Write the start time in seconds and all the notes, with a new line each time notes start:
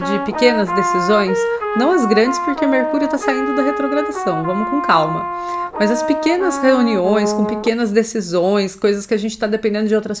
0.00 C#4
0.34 D#4
0.67 F4
1.26 A#4
1.60 G#4
1.91 F#4
2.24 F4
2.55 D#4
3.21 G#4
4.14 F#4
4.44 F4
5.76 D#4
6.38 C#4
7.02 G#3